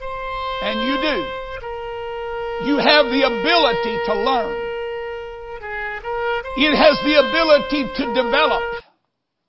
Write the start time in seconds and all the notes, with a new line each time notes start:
0.00 C5
1.61 A#4
5.60 G#4
6.03 A#4
6.43 C5
8.02 A#4